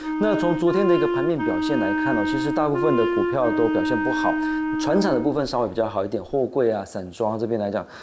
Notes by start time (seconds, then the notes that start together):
0.00 D#4
0.64 F4
1.36 D#4
2.71 F4
3.38 D#4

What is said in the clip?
那从昨天的一个盘面表现来看呢，其实大部分的股票都表现不好，船产的部分稍微比较好一点，货柜啊、散装这边来讲